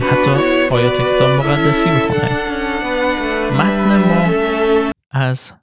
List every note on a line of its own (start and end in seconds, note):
0.00 1.39 B3
0.00 0.34 D4
0.00 0.70 F#4
0.00 0.35 B4
0.34 0.69 E4
0.34 0.70 C#5
0.70 1.41 F#4
0.70 1.42 B4
0.70 1.39 D5
1.39 2.10 C#4
1.39 2.12 E4
1.39 2.84 A4
1.39 2.10 E5
2.10 2.47 D4
2.10 4.23 D4
2.10 3.51 F#5
2.48 2.81 C#4
2.81 3.17 B3
2.81 4.24 B4
3.18 3.53 A3
3.52 4.23 G3
3.52 4.92 E5
4.23 4.92 A3
4.23 4.92 C#4
4.23 4.92 A4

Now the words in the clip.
حتی آیات کتاب مقدسی بخوانیم متن ما از